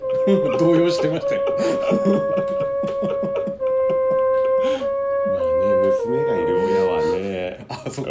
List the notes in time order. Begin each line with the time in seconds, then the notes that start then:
0.00 C5
1.19 C#5
3.59 C5
4.79 C#5
5.39 C5
5.99 A#4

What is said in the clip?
て動揺してましたよ。まあね娘がいる親はね あそっか。